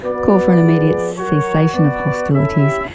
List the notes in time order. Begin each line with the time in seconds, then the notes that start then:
0.00 B3 F#4 D5
0.59 F3 G#4
1.15 F#3 F#4 A#4 C#5
1.72 B3 B4 D5
2.32 C#4 E4 A4 E5
2.58 G4